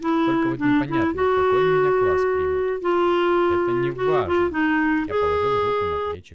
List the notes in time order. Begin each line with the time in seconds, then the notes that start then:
0.00 E4
0.57 D4
0.88 E4
1.14 F#4
2.81 F4
3.95 F#4
4.26 F4
4.50 D#4
5.08 G#4